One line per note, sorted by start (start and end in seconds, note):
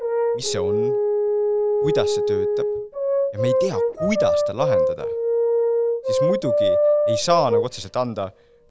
0.00 0.41 A#4
0.43 2.92 G#4
2.92 3.33 C#5
3.36 3.72 C5
3.72 3.93 A#4
3.97 4.14 D#5
4.14 4.56 D5
4.57 4.98 C5
5.00 6.03 A#4
6.03 6.42 C5
6.42 7.25 D5
7.26 7.47 C5
7.48 7.69 A#4